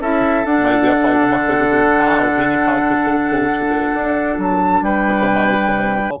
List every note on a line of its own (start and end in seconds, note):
0.00 0.44 C#4
0.00 0.45 E4
0.00 4.82 A4
0.00 0.45 E5
0.44 1.29 D4
0.44 6.11 D4
0.44 4.40 F#5
1.29 3.92 D3
3.93 4.37 D4
4.38 4.81 F#3
4.38 4.83 A5
4.81 6.11 G3
4.81 6.11 B4
4.81 6.11 G5